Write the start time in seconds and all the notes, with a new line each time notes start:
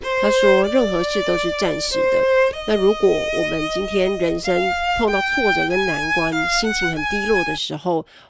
0.03 C5
0.63 D5
1.90 C5
2.52 D#5
4.44 F5
5.07 G5
5.70 G#5
6.32 F5
6.63 F#5
6.96 G#5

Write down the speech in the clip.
他说，任何事都是暂时的。那如果我们今天人生碰到挫折跟难关，心情很低落的时候，